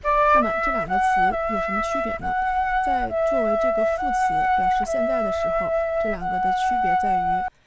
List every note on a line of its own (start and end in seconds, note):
0.03 0.42 D5
0.42 0.86 E5
0.88 1.31 F#5
1.31 2.19 E5
2.20 3.08 F#5
3.09 3.97 E5
3.97 4.85 F#5
4.85 6.18 E5
6.18 7.48 F#5